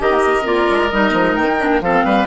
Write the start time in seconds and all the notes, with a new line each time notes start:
0.00 D#3 G4 A#4 D#5
0.44 A#3 F4 D5
0.69 G#3
0.90 G3 D#4 D#5
1.12 F3
1.35 D#3 G5
1.58 D4
1.81 F3 C4 A4 F5
2.05 G3 B4